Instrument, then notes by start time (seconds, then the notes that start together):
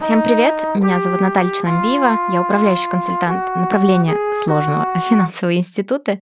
trombone
0.00 D#4
0.82 G4
1.65 F4
3.28 F#4
4.07 G#4
4.48 F#4